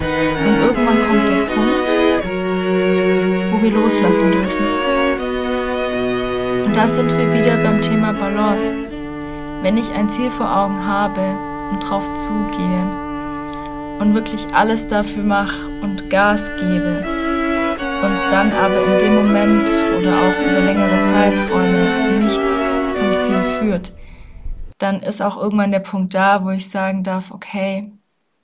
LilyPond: <<
  \new Staff \with { instrumentName = "violin" } { \time 4/4 \tempo 4 = 81 fis''4 e''4 dis''4 cis''4~ | cis''4 b'4 cis''4 dis''4~ | dis''4 e''2. | fis''1~ |
fis''1~ | fis''2. e''4 | fis''4 d''4 e''4 fis''4 | e''8 fis''16 g''16 fis''4 e''4 d''8 e''8 | }
  \new Staff \with { instrumentName = "violin" } { \time 4/4 b'8 ais'8 gis'4 fis'8 gis'8 ais'4~ | ais'4 gis'4 fis'2~ | fis'4 gis'2 a'4~ | a'1~ |
a'1~ | a'2.~ a'8. b'16 | cis''4 b'4. a'4. | b'4 a'4 g'8 fis'4. | }
  \new Staff \with { instrumentName = "viola" } { \time 4/4 dis'8 cis'8 b8 cis'8 dis'8 e'8 fis'4~ | fis'4 dis'8 e'8 dis'8 cis'8 b4~ | b2. cis'4 | d'1~ |
d'1~ | d'2. e'4 | cis'4 fis'4 e'4 d'8 cis'8 | d'4 c'4 cis'4 b4 | }
  \new Staff \with { instrumentName = "cello" } { \time 4/4 dis4 gis4 b4 fis4~ | fis4 gis4 ais4 b4 | b,4 e2 a4 | d1~ |
d1~ | d2 d'4 cis'4 | ais4 b4 cis'4 d'4 | g4 a4 ais4 b4 | }
>>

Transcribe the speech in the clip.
Und irgendwann kommt der Punkt, wo wir loslassen dürfen. Und da sind wir wieder beim Thema Balance. Wenn ich ein Ziel vor Augen habe und drauf zugehe und wirklich alles dafür mache und Gas gebe, uns dann aber in dem Moment oder auch über längere Zeiträume nicht zum Ziel führt, dann ist auch irgendwann der Punkt da, wo ich sagen darf, okay,